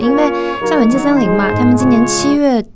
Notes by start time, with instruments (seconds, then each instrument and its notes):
0.00 tuba A#3, trombone C#4, horn F4, trumpet C#5
0.58 tuba F#3, trombone A#3, horn D#4
0.89 tuba D#3, trombone F#3
1.16 tuba G#3, trombone G#3, trumpet C5
1.50 tuba G#2
1.78 tuba C#3, horn F4, trumpet C#5